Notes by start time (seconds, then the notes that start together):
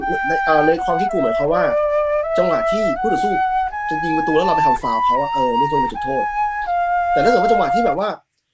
0.00 G5
0.75 F#5
1.08 E5
1.49 D5
2.22 E5
2.95 F#5
3.70 G#5
4.40 A5
4.81 B5
5.16 A#5
5.94 G#5
6.66 F5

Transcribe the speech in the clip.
ในในความคิดกูหมายความว่าจังหวะที่ผู้ต่อสู้จะยิงประตูแล้วเราไปทำฟาวเขาว่าเออนี่ควรเป็นจุดโทษแต่ถ้าเกิดว่าจังหวะที่แบบว่า